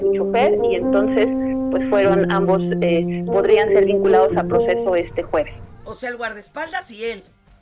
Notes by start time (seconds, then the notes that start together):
0.00 G3
0.38 G#3
0.59 A#3
0.81 C4
2.05 F3
3.27 A#3
3.46 A3
3.67 G3
4.08 A3
4.30 F3
4.51 A#3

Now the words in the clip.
su chofer, y entonces pues fueron ambos, eh, podrían ser vinculados a proceso este jueves. O sea, el guardaespaldas y él.